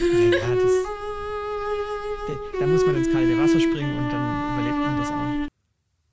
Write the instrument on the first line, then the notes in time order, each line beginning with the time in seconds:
viola
0.00 F4
0.42 F#4
0.84 G#4
2.53 F#4
2.94 E4
3.79 D4